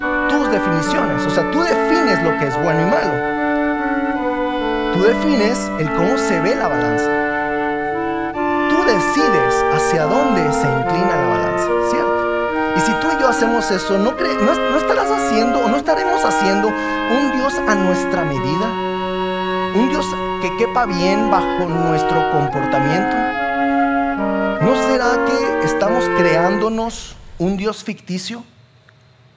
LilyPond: <<
  \new Staff \with { instrumentName = "flute" } { \time 4/4 \tempo 4 = 72 d''2 e''4 fis''4~ | fis''2 e''2 | fis''2 a''4 g''4 | f''4. dis''8 d''4 g''4~ |
g''8 dis''4. f''4 g''4 | gis''2 ais''2~ | ais''4 gis''4 fis''4 gis''8 fis''8 | f''4 dis''4 cis''4 c''4 | }
  \new Staff \with { instrumentName = "oboe" } { \time 4/4 fis'8 g'8 a'2.~ | a'4 b'2 a'4~ | a'2 d''2 | c''8 ais'8 a'4 ais'2~ |
ais'4 c''4 cis''8 c''8 ais'4 | c''4 cis''2.~ | cis''4. b'8 ais'4 gis'4~ | gis'4 ais'8 c''8 f'8 g'8 a'4 | }
  \new Staff \with { instrumentName = "clarinet" } { \time 4/4 d'2 cis'4 d'4~ | d'2. cis'4 | d'4. e'8 f'4 g'4 | c'4 f'2 dis'4~ |
dis'4 gis'2 dis'4~ | dis'4 f'4 fis'2~ | fis'4 f'4 fis'4 dis'4 | cis'4. c'8 cis'8 dis'8 f'4 | }
  \new Staff \with { instrumentName = "bassoon" } { \time 4/4 b4 fis4 a4 d4 | d'8 cis'8 b8 a8 g4 a4 | d2 d'4 ais4 | a4 f4 ais4 dis'4 |
cis'16 dis'8. c'4 cis'4 dis'4 | gis4 cis'4 fis2~ | fis4 cis'4 dis'4 c'4 | cis'4 g8 a8 ais4 f4 | }
>>